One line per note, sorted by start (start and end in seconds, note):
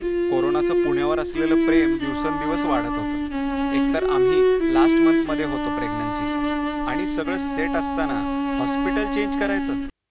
0.02 1.34 F4
1.35 1.99 E4
1.99 3.30 D4
3.30 3.96 C#4
3.97 4.59 F#4
4.59 5.25 E4
5.26 7.24 D4
7.24 9.88 C#4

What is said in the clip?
कोरोनाचं पुण्यावर असलेलं प्रेम दिवसेंदिवस वाढत होतं. एकतर आम्ही लास्ट मंथमध्ये होतो प्रेग्नन्सीच्या आणि सगळं सेट असताना हॉस्पिटल चेंज करायचं?